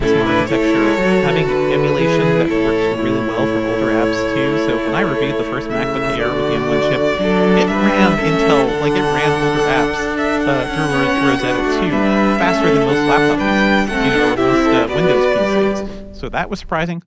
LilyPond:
<<
  \new Staff \with { instrumentName = "violin" } { \time 4/4 \tempo 4 = 121 a'8 b'8 cis''2 b'4~ | b'4 cis''2.~ | cis''2.~ cis''8 e''8~ | e''8 d''2. e''8~ |
e''4. fis''2~ fis''8~ | fis''8 e''8 fis''2. | e''2 fis''4 g''4 | fis''4 e''4 d''2 | }
  \new Staff \with { instrumentName = "violin" } { \time 4/4 e'4 a'2. | gis'4 a'4 e'2~ | e'1~ | e'8 fis'2 a'4 b'8~ |
b'8 a'2.~ a'8~ | a'2 cis''4 fis'4 | b'4 a'2 b'4 | a'4 g'8 a'8 b'2 | }
  \new Staff \with { instrumentName = "viola" } { \time 4/4 cis'8 d'8 e'4 fis'2 | e'2 a2~ | a1~ | a2~ a8 d'4.~ |
d'8 cis'4 d'2~ d'8~ | d'2 cis'4 d'4~ | d'4 cis'4 d'2 | c'8 d'8 e'4 fis'4 g'4 | }
  \new Staff \with { instrumentName = "cello" } { \time 4/4 a,4 a8 gis8 fis8 e8 d4 | e4 a,2.~ | a,4 a2~ a8 cis8~ | cis8 d2 fis4 g8~ |
g8 a4 d2~ d8 | d'4. cis'8 b8 ais8 b8 a8 | g4 a4 d4 g4 | a8 b8 c'4 b4 g4 | }
>>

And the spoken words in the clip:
this new architecture, having emulation that works really well for older apps too. So when I reviewed the first MacBook Air with the M1 chip, it ran Intel like it ran older apps uh, through Rosetta 2 faster than most laptop PCs, you know, or most uh, Windows PCs. So that was surprising.